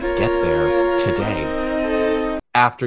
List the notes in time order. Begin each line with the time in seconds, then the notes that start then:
0.00 A#3 F4 A#4 C#5
1.19 C4 D#4 D#5
1.80 A4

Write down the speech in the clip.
Get there today after